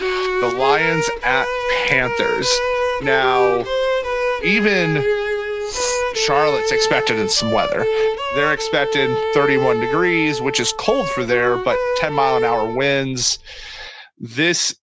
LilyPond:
\new Staff \with { instrumentName = "violin" } { \time 4/4 \tempo 4 = 149 fis'4. gis'8 ais'4 b'4~ | b'4 ais'4 b'4. a'8 | g'4 c''4 b'4 gis'4~ | gis'2~ gis'16 b'4 a'8.~ |
a'2~ a'16 d''4 a'8.~ | a'16 cis''4 a'2~ a'8.~ | a'2. cis''4 | fis'4 b'4 a'2 | }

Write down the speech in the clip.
the Lions at Panthers. Now, even Charlotte's expected in some weather. They're expecting 31 degrees, which is cold for there, but 10 mile an hour winds. This,